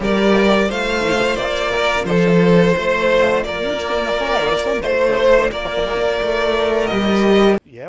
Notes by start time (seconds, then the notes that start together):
0.00 G3 G4 A#4 D5
0.68 A3 F4 C5 F5
1.36 A#3 D5
1.70 A#4
2.05 F3 A4 C5
2.76 A3 C5
3.43 A#3 A#4 D5
4.82 A3 C5
5.51 A#3 A#4 D5
6.21 A3
6.86 G3 G4 D#5